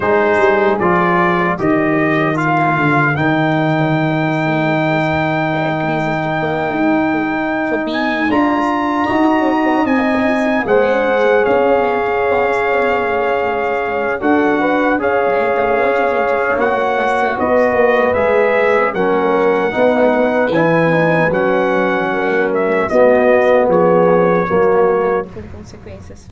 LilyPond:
<<
  \new Staff \with { instrumentName = "trumpet" } { \time 4/4 \tempo 4 = 76 c''4 d''4 dis''4 f''4 | g''1~ | g''2 gis''8 ais''4.~ | ais''8 gis''4 fis''4 f''4.~ |
f''2 fis''4 f''4~ | f''4 fis''4 dis''4 e''4 | fis''2 gis''4 fis''4~ | fis''8 e''8 dis''4 cis''2 | }
  \new Staff \with { instrumentName = "horn" } { \time 4/4 gis'2 ais'2~ | ais'1~ | ais'2.~ ais'8 dis''8~ | dis''4. c''4 cis''4.~ |
cis''2 a'8 b'8 cis''4~ | cis''2 b'2 | ais'4 b'2. | ais'4 fis'4 gis'4 fis'4 | }
  \new Staff \with { instrumentName = "trombone" } { \time 4/4 dis'4 f'4 g'4 f'4 | dis'1~ | dis'2~ dis'8 f'4 fis'8~ | fis'8 dis'4 gis'2~ gis'8~ |
gis'2 fis'4 gis'4~ | gis'4 fis'2 gis'4 | cis'4 dis'4 e'8 dis'8 cis'4~ | cis'4 b2 ais4 | }
  \new Staff \with { instrumentName = "tuba" } { \time 4/4 gis8 g8 f4 dis4. d8 | dis1~ | dis8 dis'2 d'4 dis'8~ | dis'8 c'4 gis4 cis'4.~ |
cis'2 d'4 cis'4~ | cis'4 ais4 b8 ais8 gis4 | fis4 b4 e4 fis4~ | fis4 b4 f4 fis4 | }
>>